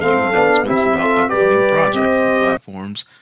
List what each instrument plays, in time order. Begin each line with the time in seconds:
0.00 tuba A3, trombone C4, horn A4, trumpet F5
0.33 tuba B3, trombone D4
0.65 tuba C4, trombone E4, horn G4, trumpet E5
0.99 trombone F4, horn A4
1.29 tuba G3, trombone G4, horn B4, trumpet D5
1.93 tuba C4, horn C5, trumpet D#5